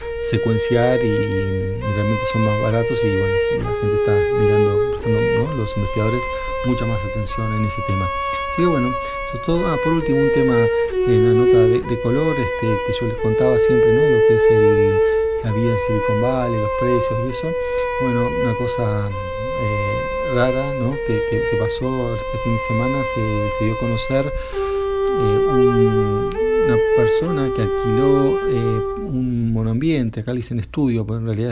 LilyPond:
\new Staff \with { instrumentName = "viola" } { \time 4/4 \tempo 4 = 66 ais'2 c''4 ais'4 | gis'4. ais'8 c''2 | cis''2~ cis''8 b'8 ais'4 | fis'4 b'4. a'4.~ |
a'4 b'4 c''4 b'4~ | b'4 c''2 ais'4 | c''2. g'4~ | g'4 a'4 g'2 | }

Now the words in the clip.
secuenciar y, realmente son más baratos y bueno, la gente está mirando, prestando, ¿no? los investigadores mucha más atención en ese tema. Así que bueno, eso es todo. Ah, por último, un tema, eh, una nota de, de color este, que yo les contaba siempre, ¿no? De lo que es el la vida en Silicon Valley, los precios y eso. Bueno, una cosa eh, rara ¿no? que, que, pasó este fin de semana, se, se dio a conocer eh, una persona que alquiló eh, un monoambiente, acá le dicen estudio, pero en realidad